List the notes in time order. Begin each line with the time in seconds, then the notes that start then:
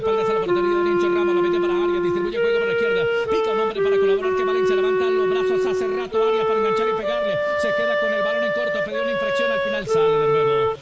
0.00 A4
0.46 F4
2.33 A#4
3.26 A4
3.75 G4
4.19 F#4
6.11 A4
7.01 D5
8.90 C#5
9.86 A4